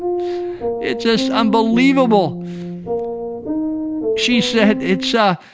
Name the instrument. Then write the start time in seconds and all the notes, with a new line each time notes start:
tuba
0.00 F4
0.60 A#3
1.15 C4
1.70 F3
2.86 A#3
3.45 D#4
4.01 A3
4.31 B3
4.58 C4